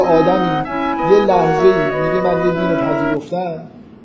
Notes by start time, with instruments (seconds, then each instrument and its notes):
0.00 bassoon C4, clarinet D#4, oboe D#5, flute G#5
0.33 flute F#5
0.64 bassoon C#4, clarinet E4, oboe E5, flute G#5
0.96 bassoon B3, oboe D#5
1.27 bassoon A#3, clarinet F#4, oboe C#5, flute F#5
1.59 flute E5
1.89 bassoon B3, flute D#5
2.24 oboe B4
2.53 bassoon C#4, clarinet E4, flute E5
2.84 oboe A#4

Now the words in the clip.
آدمی یه لحظه ای میگه من یه دینو پذیرفتم